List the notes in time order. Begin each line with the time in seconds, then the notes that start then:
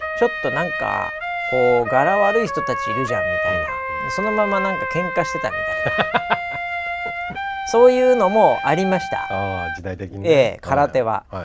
0.00 D#5
1.20 F5
1.84 D#5
2.46 C#5
3.07 D#5
3.67 C5
5.49 D#5
6.10 F5
7.34 G5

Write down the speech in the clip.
ちょっとなんかこう柄悪い人たちいるじゃんみたいな、うん、そのままなんか喧嘩してたみたいな。そういうのもありました。あ時代的に、ね、ええ空手は、はい。